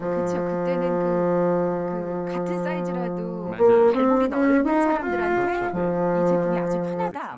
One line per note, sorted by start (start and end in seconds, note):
0.00 3.55 F3
3.57 3.93 A#3
3.93 4.29 C4
4.29 4.64 C#4
4.64 5.00 D#4
5.01 5.72 F4
5.72 7.11 F3